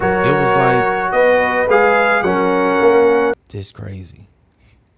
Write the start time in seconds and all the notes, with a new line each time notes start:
0.00 F#3 F#4 A#4 C#5
1.11 B3 B4 D#5
1.67 G#3 G#4 F5
2.22 F#3 C#4 A#4 F#5
2.80 A#3